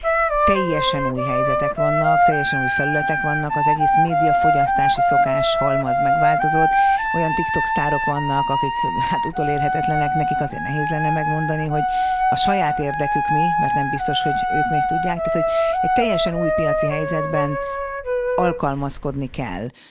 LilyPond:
\new Staff \with { instrumentName = "flute" } { \time 4/4 \tempo 4 = 103 e''8 d''8 c''4 d''4 e''8 f''8 | g''2 a''8 g''8 f''4 | g''8 f''8 e''4 f''4 g''4 | a''2 ais''2 |
fis''2 gis''2 | fis''2 gis''2 | fis''2 e''4 fis''8 e''8 | dis''4 cis''2 b'4 | }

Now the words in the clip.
teljesen új helyzetek vannak, teljesen új felületek vannak, az egész médiafogyasztási szokás halmaz megváltozott, olyan TikTok sztárok vannak, akik hát utolérhetetlenek, nekik azért nehéz lenne megmondani, hogy a saját érdekük mi, mert nem biztos, hogy ők még tudják, tehát hogy egy teljesen új piaci helyzetben alkalmazkodni kell.